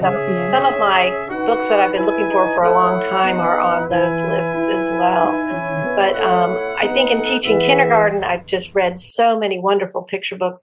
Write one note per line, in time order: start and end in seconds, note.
0.00 0.65 C#3
0.00 1.28 G#4
0.00 1.32 C#5
0.00 1.30 E5
0.66 1.30 C#4
1.28 1.94 D#4
1.28 1.93 F#4
1.28 2.61 B4
1.28 1.94 F#5
1.94 2.59 E4
1.94 2.29 E4
1.94 2.60 G#5
2.29 2.61 D#4
2.60 3.22 A3
2.60 3.25 E4
2.60 3.25 C#5
2.60 3.89 F#5
3.22 3.87 B3
3.22 3.89 D#4
3.22 5.47 B4
3.89 4.53 E3
3.89 6.79 E4
3.89 6.12 G#5
4.53 5.17 E4
5.17 5.49 D#4
5.47 5.82 C#4
5.47 6.76 C#5
5.83 6.15 B3
6.12 6.79 A3
6.12 7.42 F#5
6.79 7.45 B3
6.79 7.42 D#4
6.79 7.13 B4
7.13 7.43 A4
7.42 8.10 E3
7.42 8.07 B3
7.42 8.07 G#4
7.42 8.08 E5